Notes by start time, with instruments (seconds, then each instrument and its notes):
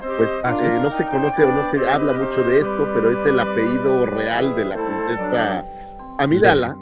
0.00 bassoon C4, clarinet G4, oboe C5, flute D#5
0.42 bassoon D4, clarinet F4, oboe A#4, flute F5
0.88 bassoon D#4, clarinet D#4, flute G5
1.12 oboe C5
1.32 bassoon B3, clarinet D4, oboe D5
1.73 bassoon C4, clarinet G4, oboe C5, flute D#5
1.97 oboe B4
2.16 bassoon C3, oboe C5
2.59 bassoon G3, oboe B4, flute D5
4.30 bassoon E3, clarinet G#4, flute E5
4.72 bassoon A3, clarinet E4, oboe A4, flute C5
5.16 bassoon F#3, clarinet D4, flute D5